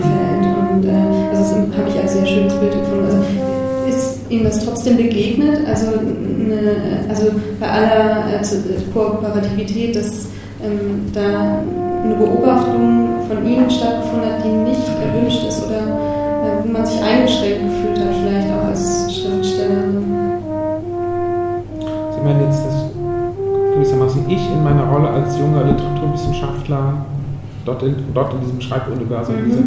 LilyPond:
\new Staff \with { instrumentName = "horn" } { \time 4/4 \tempo 4 = 72 f'4 dis'4 cis'2 | c'4 cis'2.~ | cis'1~ | cis'4. dis'8 f'2 |
dis'2. d'4 | dis'4 f'4 dis'8 f'8 fis'4 | f'8 dis'8 f'4 dis'4. f'8 | g'4 f'2. | }